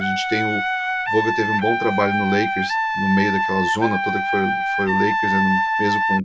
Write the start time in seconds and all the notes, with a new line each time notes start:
0.00 F#5
1.06 A5
1.61 G5
2.69 A5
3.80 G5
4.86 A5